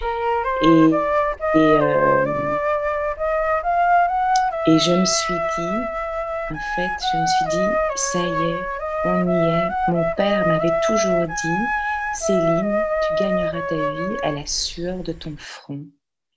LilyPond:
\new Staff \with { instrumentName = "flute" } { \time 4/4 \tempo 4 = 133 ais'4 c''4 d''4 dis''4 | c''4 d''2 dis''4 | f''4 fis''4 e''2~ | e''2~ e''8 gis''4 fis''8~ |
fis''8 dis''4 cis''2 dis''8~ | dis''8 e''4 fis''8 e''8 dis''4 e''8~ | e''4 gis''2 e''4 | dis''2 cis''2 | }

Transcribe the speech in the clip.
Et, euh, et, je me suis dit, en fait, je me suis dit, ça y est, on y est. Mon père m'avait toujours dit, Céline, tu gagneras ta vie à la sueur de ton front.